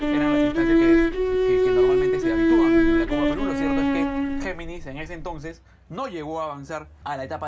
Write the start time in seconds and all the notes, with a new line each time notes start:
0.00 D4
0.54 E4
1.13 F#4
2.22 E4
3.09 D4
3.37 C#4